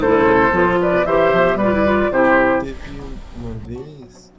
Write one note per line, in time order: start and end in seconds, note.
0.00 0.51 A3
0.00 0.51 E4
0.00 0.79 A4
0.00 0.79 C5
0.51 1.04 F3
0.51 1.04 F4
0.81 1.06 B4
0.81 1.05 D5
1.05 1.32 E3
1.05 1.59 G4
1.05 1.57 C5
1.05 1.58 E5
1.32 1.55 F3
1.55 2.08 G3
1.55 2.10 B4
1.55 2.12 D5
1.63 1.73 F4
1.73 1.85 E4
1.85 2.11 F4
2.10 2.63 C3
2.10 2.64 E4
2.10 2.65 G4
2.10 2.64 C5